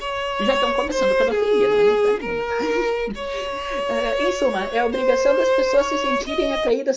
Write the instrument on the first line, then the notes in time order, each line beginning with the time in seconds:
violin
0.00 C#5
0.90 C5
1.30 G#4
2.21 A#4
3.15 C#5
4.92 C5
5.78 C#5
6.26 D#5